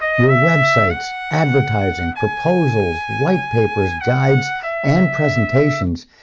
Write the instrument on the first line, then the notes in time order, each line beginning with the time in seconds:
trumpet
0.00 D#5
0.28 E5
0.90 F#5
2.15 G#5
4.00 F#5
4.63 E5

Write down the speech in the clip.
your websites, advertising, proposals, white papers, guides, and presentations